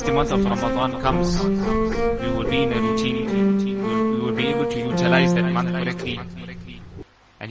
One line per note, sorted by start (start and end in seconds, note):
0.00 0.27 A#3
0.28 0.54 G3
0.54 1.08 C4
1.10 1.36 F3
1.36 1.63 G3
1.64 1.92 A3
1.93 2.17 A#3
2.17 2.45 C4
2.47 2.72 A#3
2.72 3.27 A3
3.28 3.82 G3
3.83 4.37 A3
4.39 4.91 A#3
4.91 6.00 F3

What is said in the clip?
the month of Ramadan comes we will be in a routine. We will, we will be able to utilize that month correctly and